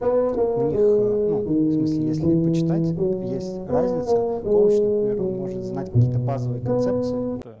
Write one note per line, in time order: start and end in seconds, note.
0.01 0.36 B3
0.36 0.72 A#3
0.72 1.45 G#3
1.45 2.20 D#3
2.22 2.96 E3
2.98 3.69 F#3
3.69 4.06 B3
4.06 4.43 A#3
4.44 5.17 G#3
5.17 5.91 F#3
5.94 6.65 B2
6.65 7.39 B3